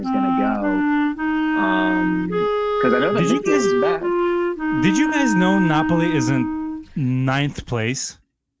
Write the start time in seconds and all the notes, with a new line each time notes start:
0.00 C4
0.59 D4
1.15 D#4
2.28 G#4
3.42 G4
3.99 F4
4.55 D#4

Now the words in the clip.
is going to go. Because I know that did guys, isn't bad. Did you guys know Napoli is in ninth place?